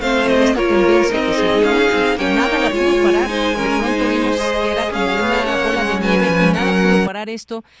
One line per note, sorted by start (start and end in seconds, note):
0.00 0.55 A3
0.00 0.56 C4
0.00 0.55 C5
0.00 0.28 F5
0.28 0.55 D#5
0.55 1.10 A#3
0.55 1.09 F4
0.55 1.36 A#4
0.55 1.10 C#5
1.09 1.62 C4
1.09 2.18 D#4
1.09 1.63 D#5
1.36 2.17 G#4
1.62 1.89 C#4
1.62 2.17 F5
1.91 2.15 C4
2.15 2.70 A#3
2.15 2.45 C#4
2.15 3.27 C#5
2.15 2.72 G5
2.46 2.72 D#4
2.71 4.89 G#3
2.71 3.26 F4
2.71 4.38 G#5
3.27 3.54 D#4
3.27 3.55 C5
3.55 3.81 C#4
3.55 3.83 A#4
3.81 4.35 D#4
3.81 4.92 C5
4.37 5.44 G#4
4.37 4.92 D#5
4.90 5.18 C#4
4.90 6.03 C#5
4.90 5.45 F5
5.19 5.45 B3
5.44 5.72 A#3
5.44 7.08 C#4
5.44 5.99 F#5
5.75 5.99 G#3
5.99 6.27 F#3
5.99 6.53 B4
5.99 6.53 G#5
6.29 6.56 F3
6.53 7.08 F#3
6.53 7.08 A#4
6.53 7.07 F#5